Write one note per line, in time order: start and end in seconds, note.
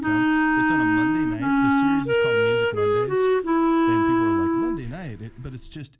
0.00 1.36 D#4
1.37 2.05 C#4
2.05 2.73 A#4
2.73 3.07 G#4
3.07 3.41 F#4
3.43 4.79 E4